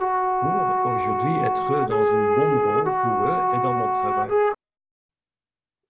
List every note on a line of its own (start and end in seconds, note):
0.00 1.90 F#4
1.90 2.85 G#4
2.85 4.28 F#4
4.28 4.52 G#4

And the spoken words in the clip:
pour aujourd'hui être dans un bon rôle pour eux et dans mon travail.